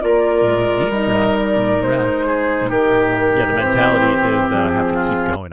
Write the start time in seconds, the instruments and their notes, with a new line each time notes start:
0.00 bassoon A#3, clarinet F4, oboe A#4, flute D5
0.46 bassoon G#3
0.87 bassoon G3, clarinet D#4, flute D#5
1.37 flute D5
1.82 bassoon G#3, flute C5
2.26 oboe G#4
2.69 bassoon D#3, oboe G4, flute A#4
3.58 bassoon E3, clarinet C4, flute C5
4.50 bassoon F3, flute G#4
4.93 oboe F4